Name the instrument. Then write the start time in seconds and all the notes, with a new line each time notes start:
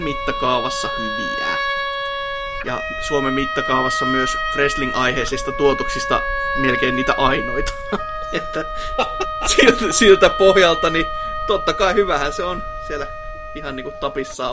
oboe
0.00 C#5
2.65 D#5
5.31 C#5
7.96 D#5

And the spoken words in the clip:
mittakaavassa hyviä. Ja Suomen mittakaavassa myös wrestling-aiheisista tuotoksista melkein niitä ainoita. että siltä, siltä pohjalta, niin totta kai hyvähän se on siellä ihan niinku tapissaan